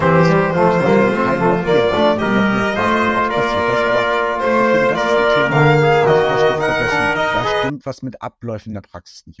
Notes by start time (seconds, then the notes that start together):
0.00 E3 C4 G4 C5
0.27 G3
0.53 F3 A3 F4
0.83 G3 A#3
1.10 A3 C4
1.37 F3 A3
1.63 A#3 D5
1.93 A3 D4
2.17 G3 G4 A#4 D#5
2.75 A3 F4 C5
3.29 A#3 A#4 D5
4.39 A3 C5
4.94 A#3 A#4 D5
5.49 D3 A#3 F5
5.81 G#4
6.05 D#3 F#4 D#5
6.57 D#4 A#4 F#5
6.89 D4
7.15 D#4 D#5
7.42 G#4 B4